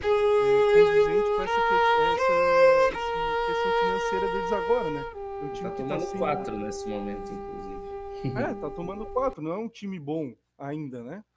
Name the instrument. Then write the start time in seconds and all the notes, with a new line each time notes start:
violin
0.02 G#4
1.45 A#4
2.18 C5
2.93 A#4
5.13 G4